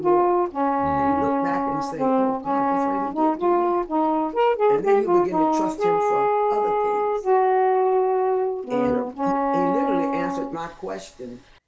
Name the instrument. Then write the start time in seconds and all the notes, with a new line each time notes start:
saxophone
0.00 F4
0.50 C#4
1.95 C4
2.41 C#4
3.12 D#4
3.37 F4
3.86 D#4
4.33 A#4
4.55 G#4
4.81 G4
5.03 F4
5.28 D#4
5.77 G#4
7.20 F#4
8.64 B3
9.13 C#4